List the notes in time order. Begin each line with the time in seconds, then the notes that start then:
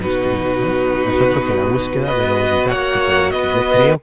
0.00 B2 D#4 F#4 B4
2.04 B3 F#4 B4 D#5
2.68 A#3 C#5 F#5
3.30 B3 B4 D#5